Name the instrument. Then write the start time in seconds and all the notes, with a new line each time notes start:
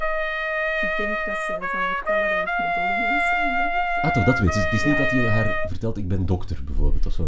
trumpet
0.00 D#5
1.60 C#5
2.05 D#5
2.46 F5
4.46 D#5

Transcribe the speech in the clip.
Ik denk dat ze zal vertellen dat ik met dode mensen werk. Toch Ah, toch, dat weet ze. Het is niet dat je haar vertelt, ik ben dokter, bijvoorbeeld, of zo.